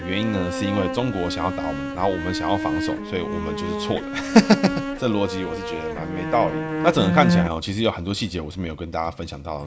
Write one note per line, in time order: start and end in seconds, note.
0.00 0.98 C4
0.98 1.98 C#4
2.00 2.97 D#4
2.97 3.97 G#3
3.99 4.96 C#4
4.96 5.96 A#3
5.98 6.95 D#3
6.95 7.45 F3